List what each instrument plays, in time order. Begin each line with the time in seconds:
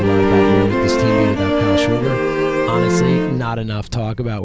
0.00 cello G3, viola D4, violin G4 A#4
0.68 cello A3, viola C4, violin F4 C5
1.05 violin D#4
1.34 cello A#3, viola A#3, violin D4 D5
2.02 cello D#3, violin G4 C5
2.70 cello F3, viola A3, violin F4
3.05 violin D#4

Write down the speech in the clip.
a lot about where would this team be without Kyle Schwarber. Honestly, not enough talk about